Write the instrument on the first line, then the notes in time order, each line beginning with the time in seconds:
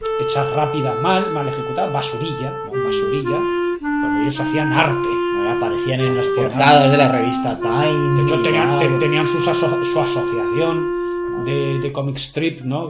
clarinet
0.01 A4
2.71 G4
3.23 F4
3.80 D4
4.32 D#4
4.85 F4
5.97 G4
6.51 C4
7.57 F4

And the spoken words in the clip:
hechas rápida, mal, mal ejecutadas, basurilla, ¿no? Mm. Basurilla. Pues ellos hacían arte. Aparecían en las portadas de la revista Time. De hecho, tenían, su, su asociación de, de comic strip, ¿no?